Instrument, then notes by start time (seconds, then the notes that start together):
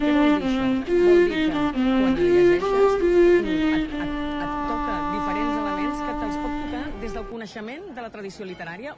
viola
0.00 D4
0.40 C4
0.87 F4
1.29 D#4
1.52 D4
1.73 C4
2.16 F4
2.60 G4
3.00 F4
3.43 D#4
3.91 D4
6.92 G4